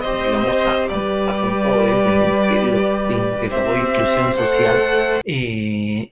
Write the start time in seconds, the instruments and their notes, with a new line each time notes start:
0.00 cello C4, viola G4, violin C5 D#5
0.88 cello G3, violin B4 D5
3.49 cello C4, violin C5 E5
4.35 cello A3, viola A4, violin F#5